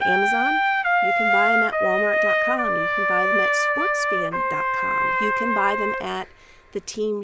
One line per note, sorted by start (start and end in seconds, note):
0.00 0.83 G5
0.83 1.70 F5
1.72 2.57 D#5
2.57 4.31 D5
4.32 6.06 C5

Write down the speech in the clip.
Amazon. You can buy them at Walmart.com. You can buy them at Sportsfan.com. You can buy them at the team